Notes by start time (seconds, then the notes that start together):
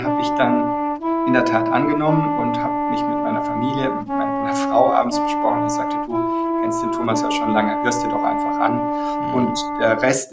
0.00 D4
0.98 E4
2.02 D4
4.04 C#4
5.06 D4
6.06 E4
7.06 D4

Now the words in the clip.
habe ich dann in der Tat angenommen und habe mich mit meiner Familie, mit meiner Frau abends besprochen. Ich sagte, du kennst den Thomas ja schon lange, hörst dir doch einfach an. Mhm. Und der Rest